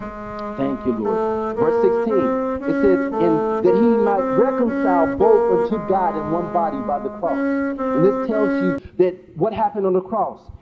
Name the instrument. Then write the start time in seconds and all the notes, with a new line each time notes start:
bassoon
0.00 G#3
1.03 A3
1.55 A#3
2.08 C4
2.59 C#4
3.10 A3
3.64 A#3
4.15 C4
4.65 C#4
5.18 A#3
5.69 G#3
7.23 C#4
7.77 C4
8.29 C#4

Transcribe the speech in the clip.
Thank you, Lord. Verse 16. It says, and that he might reconcile both unto God in one body by the cross and this tells you that what happened on the cross,